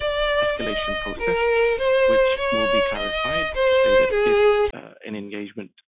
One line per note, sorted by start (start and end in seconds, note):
0.00 0.57 D5
0.57 1.16 D#5
1.19 1.78 A#4
1.78 2.37 C5
2.37 2.95 C#5
2.95 3.53 D#5
3.54 4.10 C5
4.10 4.69 G#4